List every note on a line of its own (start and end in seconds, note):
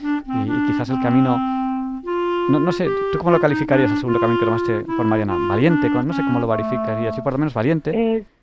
0.00 0.20 D4
0.25 0.45 C4
0.45 0.84 D4
0.84 2.03 C4
2.03 2.82 F4
2.82 3.22 G4
3.26 3.45 F4
3.45 3.65 D#4
3.66 4.04 D4
4.04 4.84 F4
4.84 5.24 E4
5.26 5.64 F4
5.64 6.04 D4
6.06 6.46 C#4
6.47 7.28 A3